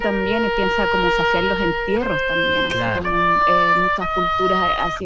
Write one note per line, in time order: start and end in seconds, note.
0.00 2.00 A#4
2.00 3.00 C5
3.03 4.00 D5
4.00 5.00 D#5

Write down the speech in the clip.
también, y piensa cómo se hacían los entierros también, así como eh, muchas culturas así